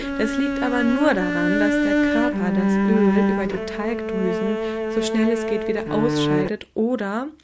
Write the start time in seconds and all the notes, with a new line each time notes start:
0.00 C#4
1.17 D4
2.32 G3
3.55 A3
5.86 D3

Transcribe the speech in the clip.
Das liegt aber nur daran, dass der Körper das Öl über die Talgdrüsen so schnell es geht wieder ausscheidet oder